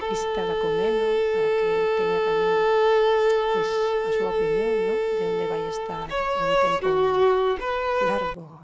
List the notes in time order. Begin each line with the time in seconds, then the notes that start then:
0.00 A4
6.09 C#5
6.81 F#4
7.60 B4